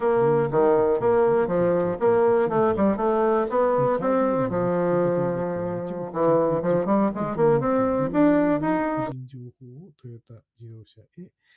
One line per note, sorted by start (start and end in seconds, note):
0.00 0.49 A#3
0.51 1.00 D#3
1.00 1.47 A#3
1.47 1.97 F3
1.99 2.49 A#3
2.49 2.74 A3
2.76 2.97 G3
2.97 3.47 A3
3.49 3.99 B3
4.00 4.49 C4
4.49 6.12 F3
6.12 6.62 E3
6.62 6.85 F3
6.85 7.10 G3
7.14 7.36 G#3
7.36 7.60 A#3
7.60 8.10 C4
8.12 8.60 D4
8.60 9.10 D#4